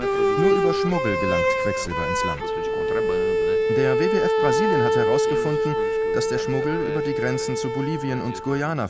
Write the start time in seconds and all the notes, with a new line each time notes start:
0.00 G4
0.91 C5
1.90 B4
2.39 A4